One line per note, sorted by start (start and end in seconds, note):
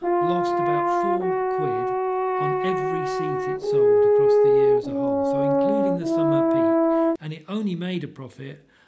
0.02 1.20 F4
1.20 3.60 F#4
3.62 4.82 G#4
4.83 6.00 C#4
6.00 7.16 E4